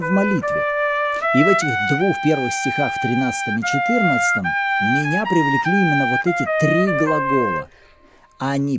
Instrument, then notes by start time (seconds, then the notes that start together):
trumpet
0.00 B4
0.42 D5
1.21 E5
1.61 F#5
1.99 G5
3.61 F5
4.43 G5
5.04 G#5
5.24 A#5
5.64 G5
6.25 F5
6.46 D#5
6.86 D5
7.06 C5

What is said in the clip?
в молитве. И в этих двух первых стихах, в 13 и 14, меня привлекли именно вот эти три глагола. Они